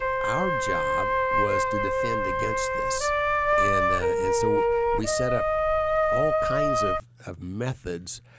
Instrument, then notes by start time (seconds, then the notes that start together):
flute
0.00 C5
3.00 D5
4.00 A#4
5.03 D#5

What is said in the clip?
our job was to defend against this. And, uh, and so we set up all kinds of, of methods